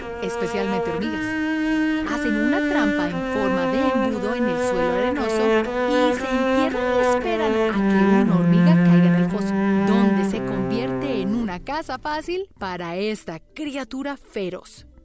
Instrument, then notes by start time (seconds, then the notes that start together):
cello
0.00 A#3
1.02 D#4
2.07 D4
3.11 C4
4.12 B3
5.16 A3
5.65 B3
6.19 C4
6.71 B3
7.21 A3
7.74 G3
8.26 F3
9.29 G3
10.34 C3